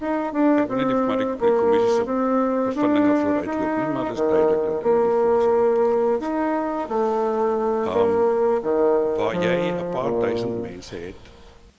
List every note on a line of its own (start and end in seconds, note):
0.00 0.33 D#4
0.33 0.67 D4
0.68 1.37 C4
1.39 2.05 A#3
2.05 2.74 C4
2.74 3.43 D4
3.45 4.14 D#4
4.15 4.82 D#3
4.82 6.20 A#3
6.20 6.88 D#4
6.88 7.92 A3
7.92 8.61 A#3
8.62 9.31 D#3
9.31 10.00 F3
10.00 10.69 A#2